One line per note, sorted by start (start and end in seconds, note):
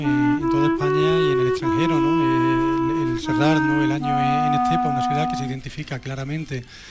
0.00 0.39 D4
0.39 0.77 E4
0.77 1.57 F#4
1.60 3.20 E4
3.22 3.98 D#4
3.98 5.58 B3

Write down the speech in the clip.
En toda España y en el extranjero, ¿no? El, el cerrar, ¿no? El año en Estepa, una ciudad que se identifica claramente